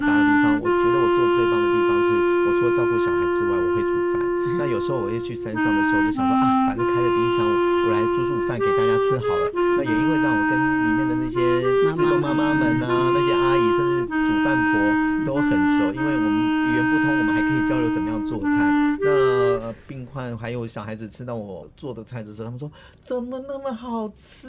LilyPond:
\new Staff \with { instrumentName = "clarinet" } { \time 4/4 \tempo 4 = 98 d'4 f'2.~ | f'1~ | f'4 dis'4 c'4 f'4~ | f'2 g'4 gis'8 f'8 |
dis'2~ dis'8 f'8 g'8 f'8 | dis'4 f'2 dis'4~ | dis'4 d'4 dis'2~ | dis'2 d'4 g'4 | }